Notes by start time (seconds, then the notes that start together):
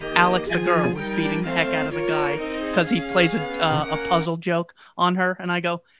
0.00 D#3 A#3 G4 D#5
0.48 F3 F4 G#4 G#5
0.94 G3 D#4 A#4 G5
1.21 D4
1.43 A3 C4 C5 F5
1.90 A#3 F4 A#4 C#5
2.35 C4 D#4 D#5
2.60 G#4
2.85 C#4 F5
3.33 B3
3.79 A#3 A#4 F#5